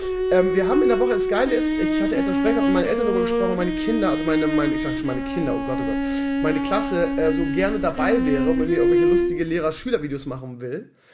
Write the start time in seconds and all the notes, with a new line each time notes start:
0.00 F#4
1.45 D#4
2.13 C#4
2.84 A#3
3.59 D#4
5.05 C#4
7.95 C4
8.67 F4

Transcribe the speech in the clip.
Ähm, wir haben in der Woche, das Geile ist, ich hatte Eltern sprechen, habe mit meinen Eltern darüber gesprochen, meine Kinder, also meine, meine ich sag schon meine Kinder, oh Gott, oh Gott, meine Klasse äh, so gerne dabei wäre und mit mir irgendwelche lustige Lehrer-Schüler-Videos machen will.